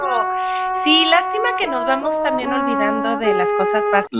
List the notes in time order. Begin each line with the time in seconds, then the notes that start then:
0.00 F#4
1.63 E4
2.02 D#4
2.43 C#4
3.23 G#4